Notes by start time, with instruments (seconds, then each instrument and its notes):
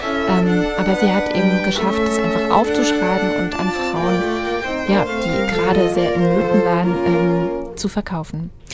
0.00 double bass C#4, horn E4, viola A4, violin E5
0.43 double bass D4, horn D4, violin F#5
0.89 double bass B3, viola B4
1.31 double bass G3, violin G5
1.76 double bass A3, horn C#4, viola A4, violin E5
2.61 horn D4, double bass D4, violin F#5
3.50 horn F4, viola D5, violin A5
3.74 double bass C4
3.95 double bass A#3, violin G5
4.22 double bass A3
4.42 double bass A#3
4.63 double bass C4, horn D#4, viola C5
4.86 double bass A#3, horn D4
5.05 double bass A3, horn C4, violin F5
5.29 double bass G3, viola A#4
5.50 double bass F3, horn F4, viola A4
5.73 violin D#5
5.92 double bass A#3, viola A#4, violin D5
6.18 violin C5
6.40 double bass F3, viola A4
6.82 double bass A#3, horn C#4, viola F4, violin A#4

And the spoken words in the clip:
ähm, aber sie hat eben geschafft, das einfach aufzuschreiben und an Frauen, ja, die gerade sehr in Nöten waren, ähm, zu verkaufen.